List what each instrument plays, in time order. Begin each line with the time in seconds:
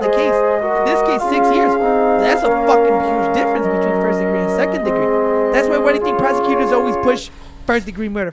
0.00 bassoon G#3, trombone G#4, horn C5, flute D#5
0.60 trombone F#4, horn A#4
1.18 bassoon C#4, trombone F4, horn G#4, flute F5
1.80 bassoon C4, trombone D#4
2.41 bassoon A#3, trombone C#4, horn A#4
3.02 bassoon G#3
3.60 bassoon F#3, flute D#5
4.81 bassoon G#3, trombone C4, horn G#4
6.00 bassoon C#3, trombone F4, flute C#5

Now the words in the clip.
the case. In this case, six years. But that's a fucking huge difference between first degree and second degree. That's why why do you think prosecutors always push first degree murder,